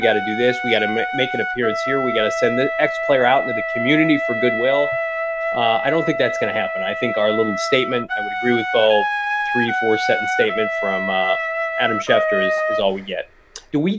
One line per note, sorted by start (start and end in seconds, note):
0.00 1.58 F#5
1.61 8.08 E5
8.08 8.87 F#5
8.89 9.67 G#5
9.67 10.46 F#5
10.48 12.06 E5
12.06 12.85 D#5